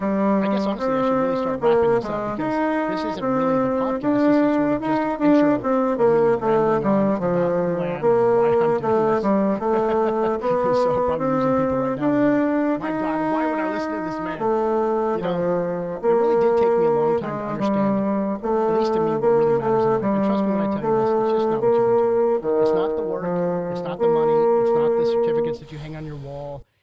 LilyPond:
\new Staff \with { instrumentName = "bassoon" } { \time 4/4 \tempo 4 = 75 g4 c'4 ais8 gis8 dis'4 | c'4 d'4 dis'8 d'8 c'8 ais8 | a8 g8 f4 ais4 a8 g8 | a4 b4 c'4 d'4 |
dis'2 a4 f4 | ais4. gis8 g4 a4 | ais8 a8 g4 a4 ais4 | dis4 f4 ais2 | }